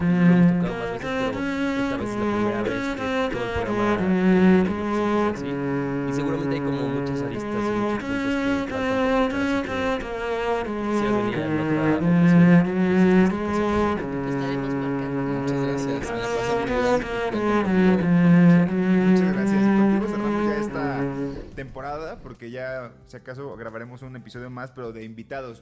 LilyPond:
\new Staff \with { instrumentName = "cello" } { \time 4/4 \tempo 4 = 90 f4 ais8 c'8 cis'4 gis4 | cis'8 c'8 ais8 gis8 fis4 gis4 | cis2. gis4 | cis'4 c'4 cis'8 c'8 ais4 |
gis4 dis4 f4 fis4 | gis4 cis2. | ais4 b8 ais8 gis8 fis8 f4 | fis4 g4 gis4 cis4 | }